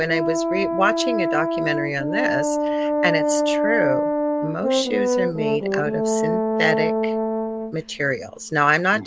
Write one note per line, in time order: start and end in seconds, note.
0.00 1.94 E4
1.98 4.61 D4
4.61 4.84 C4
4.84 5.33 B3
5.34 5.59 A3
5.60 5.82 G3
5.82 7.76 A3